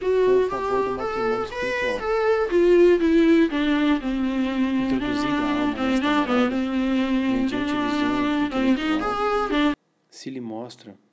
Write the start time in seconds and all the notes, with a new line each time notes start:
0.01 F#4
0.49 G4
0.99 A4
1.51 B4
1.99 A4
2.50 F4
2.99 E4
3.50 D4
4.00 C4
5.00 D4
5.76 C4
6.01 D4
6.25 B3
6.49 C4
7.51 D4
8.50 C4
8.76 D#4
9.00 G#4
9.50 D4